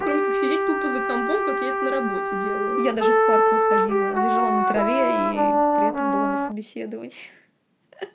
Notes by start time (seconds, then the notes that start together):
0.00 G4
2.99 A4
3.88 G4
4.15 F#4
4.77 E4
5.34 D4
5.92 C#4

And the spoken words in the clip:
кроме как сидеть тупо за компом, как я это на работе делаю. Я даже в парк выходила, лежала на траве и при этом была на собеседовании.